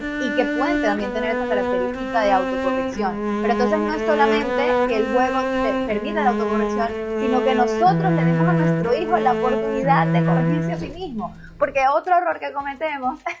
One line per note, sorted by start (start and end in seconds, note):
0.00 0.98 D4
1.00 1.94 B3
1.94 2.92 C4
2.95 3.93 G#3
3.93 4.41 A3
4.41 4.89 B3
4.89 5.87 C4
5.91 6.88 G#3
6.88 7.86 A3
7.86 8.84 E3
8.86 9.82 A3
9.82 10.81 E3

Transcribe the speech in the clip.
y que pueden también tener esa característica de autocorrección. Pero entonces no es solamente que el juego te permita la autocorrección, sino que nosotros le demos a nuestro hijo la oportunidad de corregirse a sí mismo. Porque otro error que cometemos,